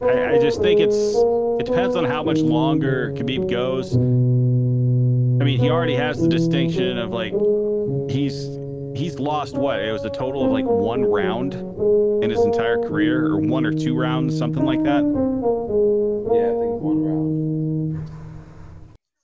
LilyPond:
\new Staff \with { instrumentName = "tuba" } { \time 4/4 \tempo 4 = 107 b8 ais8 gis4 ais4 b4 | dis4 cis4 fis4 b,4~ | b,2 b4 e4 | fis4 gis4 cis2~ |
cis4 cis'4. c'8 ais8 gis8 | fis4 gis4 ais4 dis4~ | dis2 dis'8 d'8 c'8 ais8 | gis4 ais4 dis2 | }